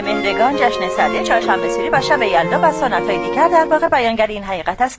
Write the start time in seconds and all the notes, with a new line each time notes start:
0.00 C#4 F4 G#4 F5
0.25 G4 A#4
0.48 G#3 G#4 C5 D#5
0.72 F#4
0.95 A3 F4 F5
1.22 D#5
1.43 A#3 A#4 C#5
1.94 D#3 F#4 C5
2.40 F3 F4 A4
2.66 D#4
2.88 A#3 C#4 F4 A#4